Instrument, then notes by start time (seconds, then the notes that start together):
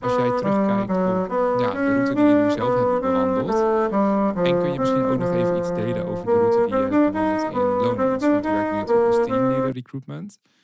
bassoon
0.02 B3
0.42 G3
0.88 F#3
1.28 B3
1.72 C#4
2.14 D4
2.59 B3
3.01 C4
3.46 A3
3.90 G3
4.34 F3
4.76 C4
5.17 F3
6.25 A#3
6.70 C4
6.90 D4
7.13 D#4
7.52 B3
7.96 C4
8.20 D4
8.42 D#4
8.87 A#3
9.28 C4